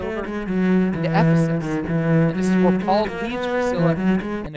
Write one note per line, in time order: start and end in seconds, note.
0.00 0.24 A3
0.25 0.46 G#3
0.46 0.93 F#3
0.94 1.60 E3
1.60 1.84 D#3
1.88 2.33 E3
2.33 2.80 F#3
2.81 3.05 G#3
3.07 3.30 A#3
3.30 3.77 B3
3.77 3.96 E3
3.96 4.20 F#3
4.21 4.44 G#3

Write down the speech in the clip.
over into Ephesus. And this is where Paul leaves Priscilla and